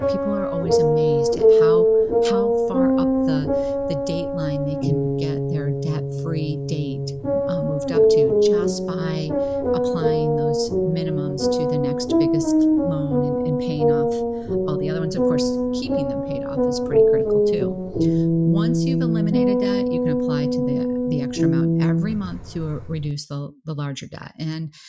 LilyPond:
\new Staff \with { instrumentName = "tuba" } { \time 4/4 \tempo 4 = 87 cis'4 ais4 a4 ais4 | c'4 cis'2 cis4~ | cis2~ cis8 cis'4 a8 | gis8 fis4 cis'8 b8 ais4 fis8~ |
fis8 b4 e'8 dis'8 cis'8 b4 | ais4 fis4 b4 cis'4 | b8 a8 gis8 fis8 e2 | b2. e4 | }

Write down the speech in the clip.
People are always amazed at how how far up the, the date line they can get their debt free date uh, moved up to just by applying those minimums to the next biggest loan and, and paying off all the other ones. Of course, keeping them paid off is pretty critical too. Once you've eliminated debt, you can apply to the, the extra amount every month to uh, reduce the, the larger debt and